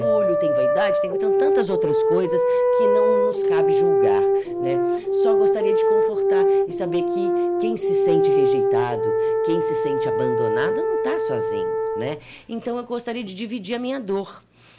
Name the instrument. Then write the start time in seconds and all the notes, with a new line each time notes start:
horn
0.00 D5
1.11 G4
1.68 A4
2.23 B4
3.33 G4
4.45 F4
5.03 G4
5.57 A4
6.12 G4
6.68 F4
7.79 G4
8.88 A4